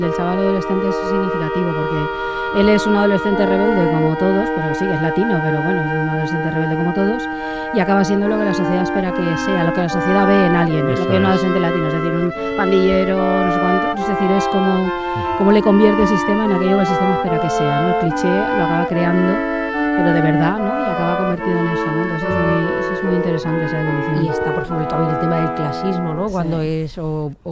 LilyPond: <<
  \new Staff \with { instrumentName = "flute" } { \time 4/4 \tempo 4 = 73 dis''1 | f''4 g''2.~ | g''2 gis''8 g''8 gis''4 | g''4 e''2. |
f''4 g''4 a''4 ais''4~ | ais''16 g''8. f''4 g''4 e''4 | fis''4 e''8 d''8 cis''4 d''8 cis''8 | b'4 a'4 gis'2 | }
  \new Staff \with { instrumentName = "oboe" } { \time 4/4 ais'1~ | ais'1~ | ais'2. c''4 | d''4 c''2 e''4 |
d''4 c''2 d''4 | e''4 c''4 b'4 a'4~ | a'4 b'4 a'2~ | a'8 gis'4 fis'8 e'2 | }
  \new Staff \with { instrumentName = "clarinet" } { \time 4/4 g'1 | d'4 dis'2.~ | dis'2 f'4 dis'4 | d'4 g'2 a'4~ |
a'4 g'4 f'2 | g'4 a'4 d'4 e'4 | d'4 b4 e'4 fis'4~ | fis'8 dis'8 e'8 fis'8 b2 | }
  \new Staff \with { instrumentName = "bassoon" } { \time 4/4 dis2. dis'4 | ais4 dis2.~ | dis4 dis'4 d'4 c'4 | b4 c'2 cis'4 |
d'4 e'4 f'8 e'8 d'4 | c'8 b8 a4 b4 cis'4 | d'4 gis4 a4 fis8 e8 | dis8 b,8 cis8 dis8 e2 | }
>>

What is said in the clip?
del chaval adolescente es significativo, porque él es un adolescente rebelde como todos, pues sí, que es latino, pero bueno, es un adolescente rebelde como todos, y acaba siendo lo que la sociedad espera que sea, lo que la sociedad ve en alguien, Eso lo que es un es. adolescente latino, es decir, un pandillero, no sé cuánto, es decir, es como, como le convierte el sistema en aquello que el sistema espera que sea, ¿no? El cliché lo acaba creando pero de verdad, ¿no? Y acaba convertido en eso, ¿no? Entonces es muy, es muy interesante esa evolución. Y está, por ejemplo, también el tema del clasismo, ¿no? Cuando es o,